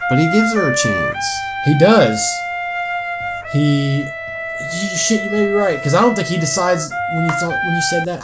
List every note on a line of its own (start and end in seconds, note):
0.00 0.55 F5
0.55 1.13 D5
1.14 1.99 G5
1.99 3.43 F5
3.44 6.90 E5
6.90 7.47 F5
7.49 8.05 G5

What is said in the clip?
But he gives her a chance. He does. He, you, shit, you may be right because I don't think he decides when you thought when you said that.